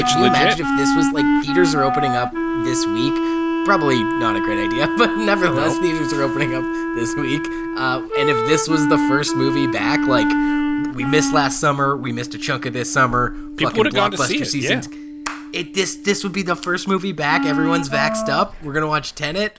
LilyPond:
\new Staff \with { instrumentName = "clarinet" } { \time 4/4 \tempo 4 = 104 b4 cis'4 d'8 cis'8 b4 | e'1~ | e'1~ | e'2 a'4 d'4 |
e'4 d'2 cis'4 | d'1~ | d'1~ | d'2 cis'4 a4 | }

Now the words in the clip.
Which Can you legit- imagine if this was like theaters are opening up this week? Probably not a great idea, but nevertheless, theaters are opening up this week. Uh, and if this was the first movie back, like we missed last summer, we missed a chunk of this summer. People would've gone to see blockbuster it, seasons. It this this would be the first movie back. Everyone's vaxxed up. We're gonna watch Tenet.